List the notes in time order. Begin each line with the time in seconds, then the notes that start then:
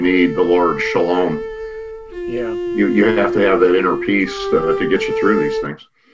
0.01 A4
2.12 F4
4.24 G4
4.95 A4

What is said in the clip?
need the Lord shalom. Yeah. You you have to have that inner peace to, to get you through these things.